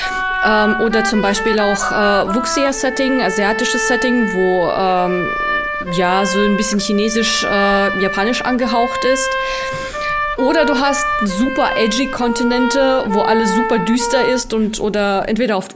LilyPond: \new Staff \with { instrumentName = "oboe" } { \time 4/4 \tempo 4 = 133 fis'2 g'8 b'8 a'8 g'8 | fis'4 e'4 a'2~ | a'2. d''4~ | d''4 c''2 d''4~ |
d''2. c''4~ | c''2 d''4 ais'4 | d''4 c''2 ais'4~ | ais'4 a'2 ais'4 | }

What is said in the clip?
Ähm, oder zum Beispiel auch äh, Wuxia-Setting, asiatisches Setting, wo ähm, ja so ein bisschen chinesisch, äh, angehaucht ist. Oder du hast super edgy Kontinente, wo alles super düster ist und oder entweder oft